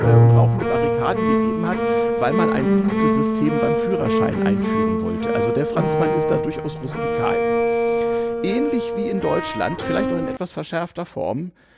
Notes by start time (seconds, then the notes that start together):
0.02 A#2
0.61 A#3
1.15 A3
1.73 A#3
2.30 A3
2.61 G3
2.90 A3
3.47 A#3
4.05 A3
4.34 G3
4.63 A3
5.21 A#3
5.77 D#3
6.93 A#3
9.21 D#4
9.81 C4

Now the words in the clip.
äh, und rauchende Barrikaden gegeben hat, weil man ein Punktesystem beim Führerschein einführen wollte. Also der Franzmann ist da durchaus rustikal. Ähnlich wie in Deutschland, vielleicht noch in etwas verschärfter Form,